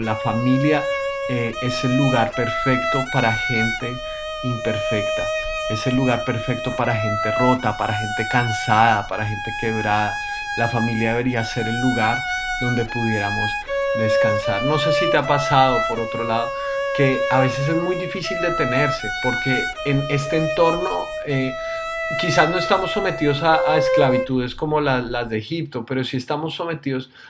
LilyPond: \new Staff \with { instrumentName = "violin" } { \time 4/4 \tempo 4 = 79 cis''2 dis''4 e''4 | fis''4 dis''2.~ | dis''4 e''4 fis''2 | gis''2. fis''4~ |
fis''4 gis''4 cis''4 d''4 | e''4 cis''2. | e''4 fis''4 dis''2 | e''2. c''4 | }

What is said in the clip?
La familia eh, es el lugar perfecto para gente imperfecta. Es el lugar perfecto para gente rota, para gente cansada, para gente quebrada. La familia debería ser el lugar donde pudiéramos descansar. No sé si te ha pasado, por otro lado, que a veces es muy difícil detenerse, porque en este entorno eh, quizás no estamos sometidos a, esclavitudes como las de Egipto, pero sí estamos sometidos